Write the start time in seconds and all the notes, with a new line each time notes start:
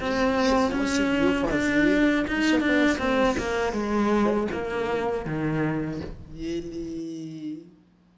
0.00 C4
0.71 C#4
1.50 D4
2.27 D#4
2.60 D4
2.98 C4
3.38 A#3
3.72 G#3
4.51 A#3
5.25 D#3